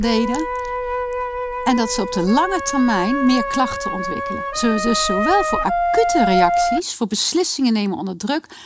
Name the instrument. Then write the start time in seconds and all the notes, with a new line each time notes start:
flute
0.02 B4
2.26 C#5
4.52 D#5
5.66 F5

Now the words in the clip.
deden. En dat ze op de lange termijn meer klachten ontwikkelen. Dus zowel voor acute reacties, voor beslissingen nemen onder druk,